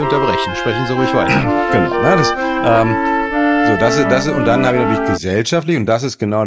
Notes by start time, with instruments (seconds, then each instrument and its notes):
0.00 bassoon E4, clarinet G4, oboe C5, flute A#5
0.47 bassoon F4, clarinet F4, flute G#5
0.93 bassoon C4, clarinet E4, flute G5
1.18 oboe A#4
1.41 bassoon D4, clarinet F4, oboe A4, flute F5
1.66 bassoon C4
1.90 bassoon A#3, oboe D5, flute G5
2.33 bassoon C4, clarinet E4, oboe C5
2.62 oboe A#4
2.81 bassoon C#4, oboe A4, flute A5
3.29 clarinet D4, bassoon D4, flute F5
3.75 bassoon A3, clarinet C#4, flute E5
4.02 bassoon G3
4.25 bassoon F#3, clarinet D4, flute D5
4.46 bassoon G3, oboe B4, flute E5
4.72 bassoon A3, clarinet C#4, oboe A4
4.95 oboe G4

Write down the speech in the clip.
unterbrechen. Sprechen Sie ruhig weiter. Genau, ne, das ähm, so, das ist, das ist, und dann habe ich natürlich gesellschaftlich, und das ist genau